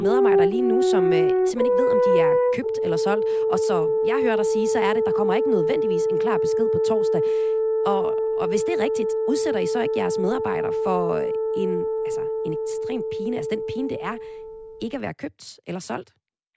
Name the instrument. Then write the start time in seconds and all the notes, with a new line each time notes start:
horn
0.00 G4
0.50 F#4
1.56 B4
2.61 A4